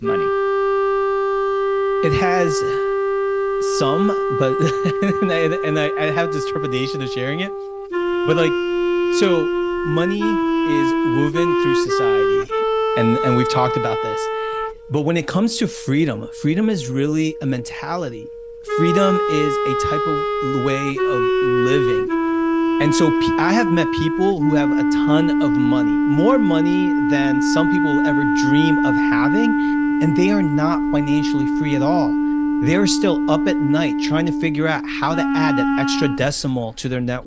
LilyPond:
\new Staff \with { instrumentName = "clarinet" } { \time 4/4 \tempo 4 = 53 g'1~ | g'2. f'4~ | f'4 e'4 f'8 g'8 a'4~ | a'4 ais'2.~ |
ais'8 gis'2 fis'4 e'8~ | e'4. d'2~ d'8~ | d'1~ | d'2. cis'4 | }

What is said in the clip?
money? It has some, but and I and I, I have this trepidation of sharing it. But like, so money is woven through society, and and we've talked about this. But when it comes to freedom, freedom is really a mentality freedom is a type of way of living. And so I have met people who have a ton of money, more money than some people ever dream of having. And they are not financially free at all. They're still up at night trying to figure out how to add that extra decimal to their net